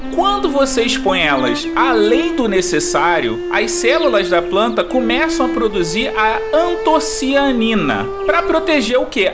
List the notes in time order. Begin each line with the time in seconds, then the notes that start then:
0.00 C4
1.22 D4
1.61 E4
2.45 F4
4.88 E4
5.69 A4
7.33 G4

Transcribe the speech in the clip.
Quando você expõe elas além do necessário, as células da planta começam a produzir a antocianina para proteger o que?